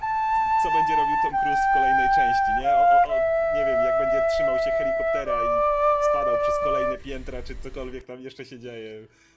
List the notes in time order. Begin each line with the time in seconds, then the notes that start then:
0.00 A5
1.32 G5
2.62 F5
3.08 E5
5.25 D5